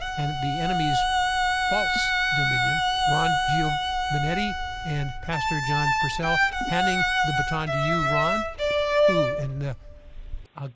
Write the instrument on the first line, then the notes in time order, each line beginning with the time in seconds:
violin
0.00 F#5
5.32 A5
6.22 G5
6.51 F#5
7.66 E5
8.58 D5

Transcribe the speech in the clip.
and the enemy's false dominion. Ron Giovanetti and Pastor John Purcell handing the baton to you, Ron. Ooh, and uh, I'll